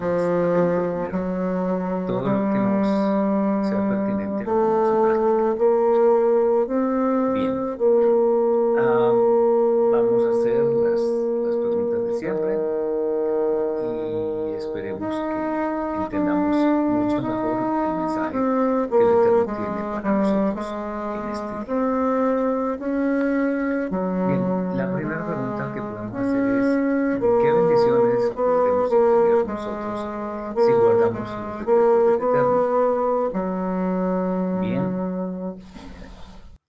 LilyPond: \new Staff \with { instrumentName = "bassoon" } { \time 4/4 \tempo 4 = 54 f4 fis4 g2 | a4 ais4 c'4 ais4~ | ais2. dis4~ | dis4. dis'4 d'4 dis'8~ |
dis'8 c'8 ais8 gis8 g8 gis4 c'8~ | c'8 cis'4 fis4 gis4 cis'8~ | cis'8 ais4 b8 ais8 gis4 ais8 | gis8 ais8 b4 fis2 | }